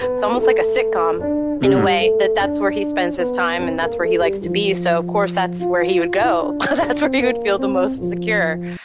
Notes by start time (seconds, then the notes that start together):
0.00 B3
0.39 A3
1.20 D4
1.62 G3
1.99 A3
2.40 D4
3.18 B3
3.59 C4
3.81 A#3
4.02 A3
4.20 G3
4.43 F3
5.59 F4
6.21 E4
6.40 D4
6.60 C#4
6.82 D4
7.01 C4
7.19 A#3
7.57 C4
8.00 F3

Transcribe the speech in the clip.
It's almost like a sitcom in a mm-hmm. way that that's where he spends his time and that's where he likes to be. So of course that's where he would go. that's where he would feel the most secure.